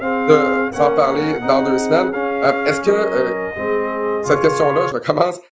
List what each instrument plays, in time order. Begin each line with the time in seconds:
0.00 tuba C4, trombone C4, horn G#4, trumpet F5
0.71 tuba A#3, trombone C#4, horn A#4, trumpet F#5
1.40 tuba C4, trombone D#4, horn G#4
2.12 tuba C#4, trombone C#4, trumpet F5
2.83 tuba F#3, horn A#4, trumpet D#5
3.54 tuba G#3, trombone C4, horn G#4
4.23 tuba C#3, trombone F4, trumpet C#5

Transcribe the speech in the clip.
de s'en parler dans deux semaines. Est-ce que cette question-là, je recommence.